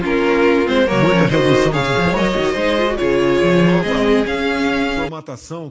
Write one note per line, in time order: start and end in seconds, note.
0.00 0.67 A#3
0.00 0.65 C#4
0.00 0.85 F4
0.00 0.67 A#4
0.65 0.87 G#3
0.65 0.85 C4
0.65 0.88 C5
0.85 1.08 F#3
0.85 1.07 A#3
0.85 1.28 A#4
0.85 1.29 C#5
1.08 1.29 F3
1.08 1.29 C#4
1.29 1.72 D#3
1.29 1.71 F#4
1.29 1.71 C5
1.29 1.72 D#5
1.71 1.94 C#3
1.71 2.14 G#4
1.71 2.52 C#5
1.71 2.15 F5
1.97 2.13 F3
2.13 2.34 F#3
2.13 2.34 A#4
2.13 2.96 D#5
2.34 2.55 D#3
2.34 2.55 F#4
2.52 2.97 G#3
2.52 2.78 D#4
2.52 2.94 C5
2.78 2.87 F4
2.87 2.96 F#4
2.96 3.42 C#3
2.96 3.81 F4
2.96 5.09 G#4
2.96 3.81 C#5
3.42 3.83 F3
3.82 4.25 G#3
3.82 4.24 C4
3.82 4.25 D#5
4.24 5.09 C#4
4.24 5.09 F5